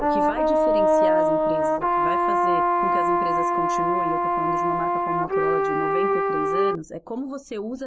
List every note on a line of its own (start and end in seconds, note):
0.00 0.34 D4
0.34 1.81 D#4
1.81 5.28 F4
5.29 6.75 G4